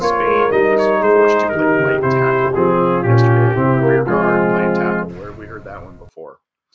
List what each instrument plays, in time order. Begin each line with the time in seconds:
0.00 tuba A#3, trombone F4, horn A#4, trumpet C#5
0.24 tuba G#3
0.50 tuba G3, trombone D#4, trumpet D#5
0.78 trumpet C#5
0.99 tuba G#3, horn G#4, trumpet C5
1.49 tuba D#3, horn G4, trumpet A#4
1.78 tuba C#3
2.01 tuba C3, trombone E4, trumpet C5
2.54 tuba F3, trombone C4, trumpet G#4
2.77 horn F4
3.03 tuba A#2, trombone C#4, trumpet G4
3.52 tuba C3, trombone C4, horn E4
3.80 trombone A#3
4.06 tuba F3, trombone G#3, horn C4, trumpet F4